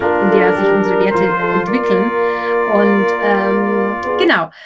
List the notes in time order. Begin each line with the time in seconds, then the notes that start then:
0.00 A#3 D4 F4 A#4
0.27 A3
0.55 G3 G4
0.81 A#4
1.10 F3 F4 C5
1.39 A4
1.66 A#3 A#4 D5
4.03 B3 G#4